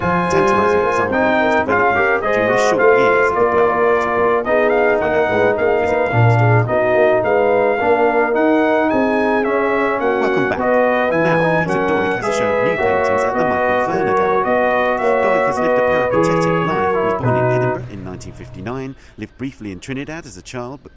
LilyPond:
<<
  \new Staff \with { instrumentName = "trumpet" } { \time 4/4 \tempo 4 = 108 gis''2 g''4 f''4 | dis''4 f''4 d''2 | dis''8 f''8 fis''4 f''2 | dis''4 f''2 fis''4 |
gis''4 e''4 fis''4 dis''4 | gis''4 fis''4 e''2 | dis''4 cis''4 dis''4 e''4 | dis''4 cis''2 b'4 | }
  \new Staff \with { instrumentName = "horn" } { \time 4/4 c''2~ c''8 ais'8 gis'8 ais'8 | c''2 ais'2 | gis'4 ais'8 b'8 gis'8 b'8 ais'8 gis'8 | fis'4 b'4 ais'2 |
gis'2 fis'4 b'4~ | b'4 ais'4 b'4 cis''4 | b'4 ais'4 b'4 cis''4 | b'2 ais'4 fis'4 | }
  \new Staff \with { instrumentName = "trombone" } { \time 4/4 f'2 dis'4 f'8 g'8 | gis'8 fis'8 f'2. | dis'2. d'4 | dis'2 d'4 dis'4~ |
dis'4 cis'2 fis'4 | e'8 dis'8 cis'4 gis'4 fis'4~ | fis'1~ | fis'4 gis'4 fis'8 e'8 dis'4 | }
  \new Staff \with { instrumentName = "tuba" } { \time 4/4 f8 g8 gis8 ais8 c'4 cis'4 | gis4 a4 ais2 | b4 ais8 gis8 ais4 ais,4 | b8 ais8 gis4 ais4 dis'4 |
c'4 cis'4 ais4 b4 | e4 fis4 gis4 ais4 | b4 fis4 b4 ais4 | b4 e4 fis4 b,4 | }
>>